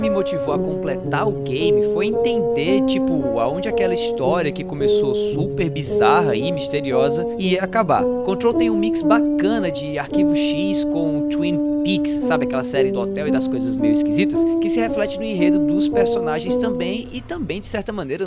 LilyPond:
\new Staff \with { instrumentName = "tuba" } { \time 4/4 \tempo 4 = 113 cis'4 fis4 cis4 gis4 | ais4 c'4 cis'4 ais4 | fis4 gis4 cis4 gis4 | cis'4 ais4 fis4 b4 |
e'4 d'4 cis'4 d'4~ | d'2. b4 | g4 c'4 d'4 e'4 | cis'4 d'4 ais4 b4 | }